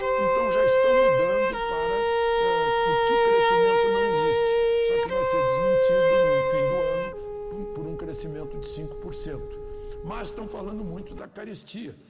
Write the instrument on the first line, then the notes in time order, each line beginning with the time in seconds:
violin
0.00 C5
1.53 A#4
5.09 C5
7.12 G#4